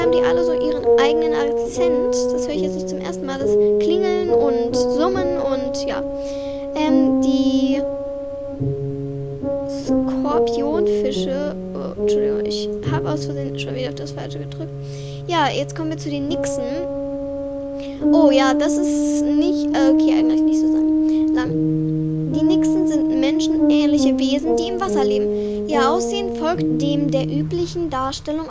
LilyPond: \new Staff \with { instrumentName = "tuba" } { \time 4/4 \tempo 4 = 70 b4 ais4 b4 fis4 | gis4 ais8 b8 cis'2 | c'4 cis'4 cis4 cis'8 c'8 | ais8 gis8 fis4 gis4 cis4~ |
cis2. cis'4~ | cis'4 d'2 dis'4~ | dis'4 dis4 dis'4. d'8 | c'8 ais8 gis4 ais4 dis4 | }